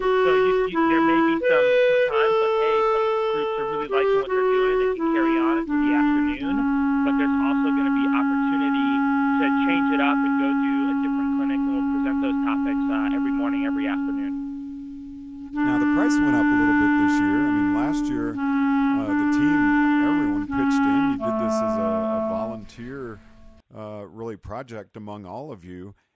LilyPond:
\new Staff \with { instrumentName = "clarinet" } { \time 4/4 \tempo 4 = 85 fis'4 e'4 b'4 a'4~ | a'4. g'8 fis'4 e'4 | d'4 cis'2.~ | cis'1~ |
cis'1~ | cis'2 d'2~ | d'2 cis'4 d'4~ | d'4 cis'4 a2 | }